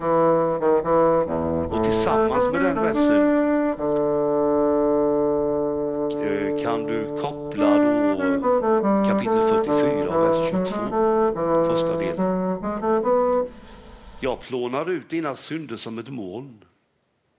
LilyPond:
\new Staff \with { instrumentName = "bassoon" } { \time 4/4 \tempo 4 = 143 e4. dis8 e4 e,4 | a,4 a8 b8 cis'8 a8 d'4~ | d'4 d2.~ | d1~ |
d2 d'4. cis'8 | b8 a8 g4 a4 d4 | e4 fis8 gis8 a4 e4~ | e4 fis4 gis8 a8 b4 | }